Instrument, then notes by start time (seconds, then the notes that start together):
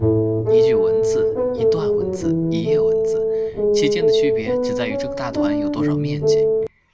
tuba
0.00 A2
0.44 A3
1.35 B3
1.57 A3
1.76 G#3
1.99 F#3
2.21 E3
2.63 A3
3.56 G#3
3.99 A3
4.46 B3
4.88 C#4
5.34 D4
5.76 D3
6.21 A3